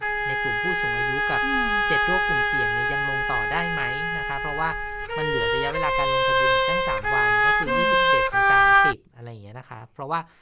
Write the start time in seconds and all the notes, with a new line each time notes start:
0.01 G#4
5.09 A#4
5.73 C5
7.03 G#4
7.66 C5
8.32 G4